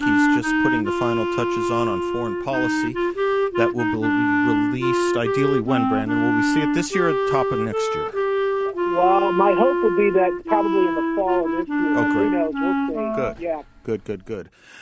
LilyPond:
\new Staff \with { instrumentName = "clarinet" } { \time 4/4 \tempo 4 = 144 d'4 dis'4 f'2~ | f'2 dis'4 f'8 g'8~ | g'8 f'8 dis'8 d'2 f'8~ | f'8 g'4 c'4 d'4.~ |
d'8 g'2 a'4 g'8~ | g'4 f'2.~ | f'4 e'2 f'8 e'8 | d'2 cis'4 a4 | }